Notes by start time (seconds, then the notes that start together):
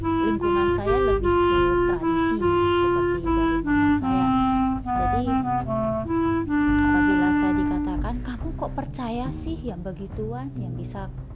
0.00 E4
0.39 F4
0.83 G4
1.20 F4
1.98 E4
2.38 F4
3.22 E4
3.62 D4
3.99 C4
4.83 B3
5.22 C4
5.42 B3
5.65 A3
6.05 E4
6.45 D4